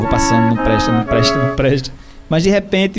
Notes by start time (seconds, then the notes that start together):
0.00 C#4 E4 C#5 A5
0.52 C4 D#4 D#5 G#5
0.90 F#5
1.04 C#4 G#4 C#5 E5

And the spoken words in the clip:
vou passando, não presta, não presta, não presta. Mas de repente